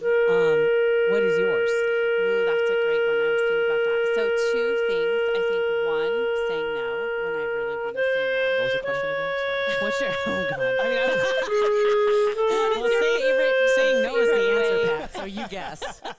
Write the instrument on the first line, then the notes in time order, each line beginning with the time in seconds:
clarinet
0.00 A#4
7.94 C5
8.83 C#5
10.57 C5
11.46 G#4
12.34 A4
12.79 A#4
13.20 C5
14.11 A#4